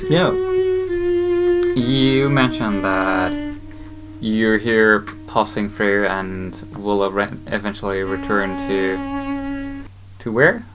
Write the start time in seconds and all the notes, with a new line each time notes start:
0.00 F#4
0.88 F4
1.78 D#4
2.68 D4
3.57 D#4
8.04 C#4